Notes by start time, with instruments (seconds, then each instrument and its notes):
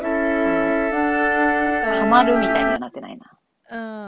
0.00 bassoon C#4, clarinet E4, oboe A4, flute E5
0.90 bassoon D4, clarinet D4, flute F#5
1.83 bassoon A3, clarinet C#4, flute E5
2.33 oboe G4